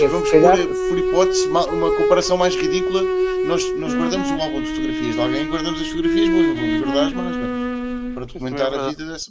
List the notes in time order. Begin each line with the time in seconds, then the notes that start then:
0.00 G#4
0.55 F#4
1.67 G#4
2.22 F#4
3.85 B3
4.14 C#4
4.38 D#4
6.02 E4
6.56 D#4
6.83 C#4
7.12 B3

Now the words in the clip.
se vamos calhar- pôr, por hipótese, ma- uma comparação mais ridícula. Nós, nós guardamos o álbum de fotografias de alguém, guardamos as fotografias boas, não vamos guardar as más, não é? Para documentar a verdade. vida dessa